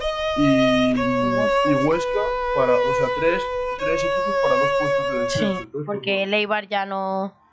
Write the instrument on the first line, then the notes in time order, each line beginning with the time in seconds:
violin
0.00 D#5
0.96 C#5
1.91 B4
3.78 C#5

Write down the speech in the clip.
y Huesca. y Huesca para, o sea, tres, tres equipos para dos puestos de descenso. Sí, Entonces, pues, porque el Eibar ya no...